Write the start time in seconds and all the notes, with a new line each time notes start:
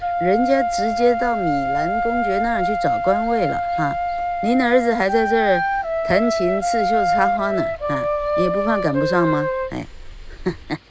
0.00 F5
5.06 G5
5.82 E5
6.60 F5
7.38 E5
7.79 D5
8.94 C5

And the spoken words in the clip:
人家直接到米兰公爵那儿去找官位了哈。您的儿子还在这儿弹琴、刺绣、插花呢哈，你也不怕赶不上吗？哎，